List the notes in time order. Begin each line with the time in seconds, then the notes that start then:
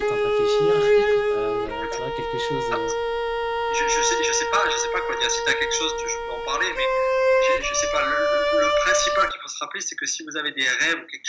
0.00 G#4
1.69 A#4
6.75 C5
7.61 D5